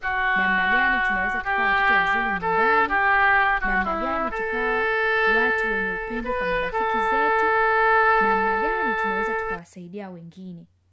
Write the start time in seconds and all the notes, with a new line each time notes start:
0.02 F#4
1.44 G4
2.41 A4
2.88 G4
3.60 F#4
3.84 E4
4.30 A4
6.24 B4
6.72 A4